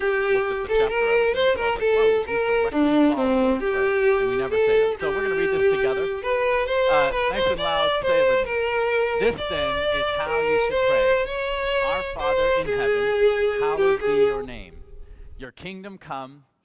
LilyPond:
\new Staff \with { instrumentName = "violin" } { \time 4/4 \tempo 4 = 133 g'4. a'8 ais'4 c''8 ais'8 | a'4 ais'4 d'4 c'4 | g'2 a'4 g'4~ | g'4.~ g'16 b'4 c''4 b'16~ |
b'16 c''8 d''4 c''4 ais'4~ ais'16~ | ais'8. d''2 ais'4 c''16~ | c''4 cis''2 c''4 | gis'2~ gis'8 g'8 gis'4 | }